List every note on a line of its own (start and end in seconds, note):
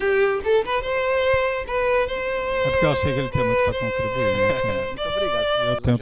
0.00 0.40 G4
0.44 0.65 A4
0.65 0.82 B4
0.82 1.65 C5
1.67 2.07 B4
2.07 3.31 C5
3.32 3.71 B4
3.71 4.96 C5
4.97 5.79 D5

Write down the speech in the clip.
me avisou sobre o que era para falar. Então, É porque eu achei que ele tinha muito para contribuir. Né? Então, Muito obrigado. fico Eu tenho